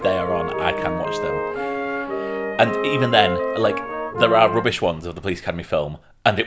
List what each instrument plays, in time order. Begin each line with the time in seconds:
0.00 tuba A#3, trombone F4, horn A#4, trumpet C#5
0.25 tuba G#3
0.51 tuba G3, trombone D#4
0.78 tuba D#3
1.01 tuba G#3, horn G#4, trumpet C5
1.28 tuba A#3
1.55 trombone C#4, tuba C#4, trumpet F5
2.07 tuba G3, horn A#4, trumpet D#5
2.58 tuba G#3, trombone C4, horn G#4
3.10 tuba A3, horn C5, trumpet F5
3.38 trumpet D#5
3.61 tuba A#3, trombone C#4, horn A#4, trumpet C#5
3.87 trombone D#4
4.11 tuba F3, trombone F4, horn A4
4.18 trumpet C5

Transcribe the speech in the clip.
they are on I can watch them. And even then, like there are rubbish ones of the Police Academy film and it